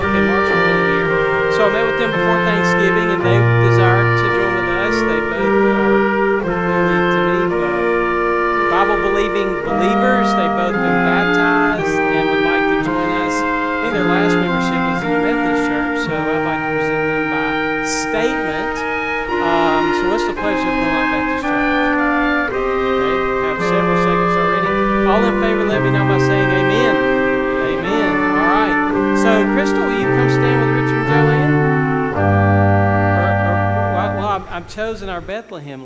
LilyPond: <<
  \new Staff \with { instrumentName = "oboe" } { \time 4/4 \tempo 4 = 56 d''4 c''2 d''4~ | d''4 ais'4 c''4 d''4~ | d''4 dis''4 f''4 g''4 | f''2. g''4~ |
g''4. gis''8 ais''4 gis''4 | g''8 f''8 dis''4 d''2 | c''2 d''4 c''8 ais'8 | a'2 g'2 | }
  \new Staff \with { instrumentName = "trumpet" } { \time 4/4 ais'2 a'4 ais'4~ | ais'2 a'4 ais'4~ | ais'2 gis'4 g'4 | c''4 gis'8 c''8 ais'2~ |
ais'2. c''4 | d''4 c''2 b'4 | g'2 a'4 g'4~ | g'4 fis'4 d'2 | }
  \new Staff \with { instrumentName = "clarinet" } { \time 4/4 g'2 f'2~ | f'4 g'4 f'2~ | f'4 ais4 c'8 d'8 dis'4~ | dis'4 d'8 c'8 d'4 dis'4~ |
dis'2 f'4 dis'4 | d'4 g'4 gis'4 g'8 f'8 | dis'2 d'2 | dis'4 d'8 c'8 ais2 | }
  \new Staff \with { instrumentName = "double bass" } { \time 4/4 g8 f8 dis4 f4 ais,4 | ais8 a8 g4 f4 ais4 | gis4 g4 f4 dis4 | gis4 f4 ais4 dis4~ |
dis4 dis'4 d'4 c'4 | b4 c'4 f4 g4 | c4 c'4 fis4 g4 | c4 d4 g,2 | }
>>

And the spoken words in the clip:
okay, March would have been a year. So I met with them before Thanksgiving, and they desired to join with us. They both are clearly, to me, uh, Bible believing believers. They've both been baptized and would like to join us. I think their last membership was at a Methodist church, so I'd like to present them by statement. Um, so, what's the pleasure of Glenlock Baptist Church? Okay, have several seconds already. All in favor, let me know by saying amen. Amen. amen. All right. So, Crystal, will you come stand with Richard and Joanne? Or, or well, I'm chosen our Bethlehem